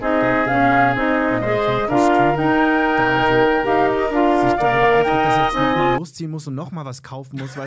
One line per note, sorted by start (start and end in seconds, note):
0.00 0.47 C4
0.00 0.47 D#4
0.00 1.41 G#4
0.00 0.47 D#5
0.47 0.93 C#4
0.47 0.95 C#4
0.47 0.94 F5
0.95 1.40 C4
0.95 1.42 D#4
0.95 1.89 D#5
1.40 1.87 G#3
1.40 1.89 G#4
1.40 1.87 C5
1.87 2.34 D4
1.87 2.36 F4
1.87 4.56 A#4
1.87 2.36 F5
2.36 3.62 D#4
2.36 3.16 D#4
2.36 3.65 G5
3.16 3.63 D#3
3.62 4.10 D#4
3.62 4.09 G4
3.62 3.88 F5
3.88 4.11 D#5
4.10 4.57 D4
4.10 4.59 F4
4.10 5.03 F5
4.56 5.05 A#3
4.56 5.53 A#4
4.56 5.03 D5
5.03 5.52 D#4
5.03 5.98 D#5
5.03 5.50 G5
5.52 5.98 C4
5.52 5.74 D#4
5.52 5.98 G#5
5.74 5.97 F4